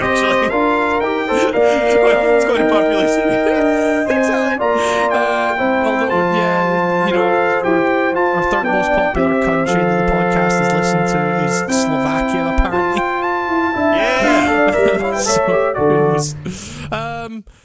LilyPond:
<<
  \new Staff \with { instrumentName = "trumpet" } { \time 4/4 \tempo 4 = 118 dis''4 f''4 g''4 f''4~ | f''4 g''2. | gis''4 ais''4 g''2 | a''2 f''4 g''4 |
a''4 g''4 e''4 f''4~ | f''2. g''4~ | g''4 a''8 g''8 a''4. g''8 | f''4 e''8 f''16 g''16 e''4 d''4 | }
  \new Staff \with { instrumentName = "horn" } { \time 4/4 c''4 ais'4. c''8 d''4~ | d''4 dis''2.~ | dis''4 d''2 c''4~ | c''1~ |
c''4 d''4 c''2~ | c''1~ | c''2. e''4~ | e''8 d''4 cis''16 b'16 cis''4 a'4 | }
  \new Staff \with { instrumentName = "trombone" } { \time 4/4 g'4 f'4 g'8 a'8 ais'4~ | ais'1 | c''4 f'2 e'4 | f'2 a'4 g'4 |
f'4 d'4 g'4 a'4~ | a'2. e'4~ | e'4 f'2 e'4 | f'8 a'8 ais'8 e'8 a'8 g'8 fis'4 | }
  \new Staff \with { instrumentName = "tuba" } { \time 4/4 c'4 d'4 dis'4 ais4~ | ais4 dis'2 d'4 | c'4 ais2 c'4 | f2 f'4 e'4 |
f'4 b4 c'4 f4~ | f2. c'4~ | c'4 f'4. e'8 d'8 cis'8 | d'4 g4 a4 d4 | }
>>